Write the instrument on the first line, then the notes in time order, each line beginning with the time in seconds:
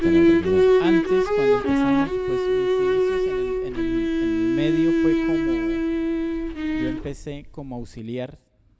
viola
0.00 E4
0.44 F#4
0.83 E4
1.05 F#4
1.25 G#4
1.64 C#4
2.06 F#4
3.75 E4
6.55 D#4